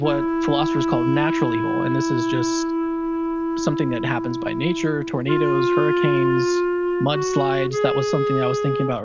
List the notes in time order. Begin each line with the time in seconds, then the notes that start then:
0.00 E4
5.25 F4
7.09 F#4
7.70 G#4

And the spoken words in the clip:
what philosophers call natural evil, and this is just something that happens by nature tornadoes, hurricanes, mudslides. That was something I was thinking about